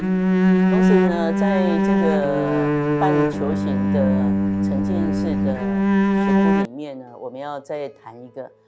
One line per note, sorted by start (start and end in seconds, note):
0.00 1.11 F#3
1.11 2.22 G3
2.22 3.32 D3
3.32 5.55 G2
5.57 6.65 G3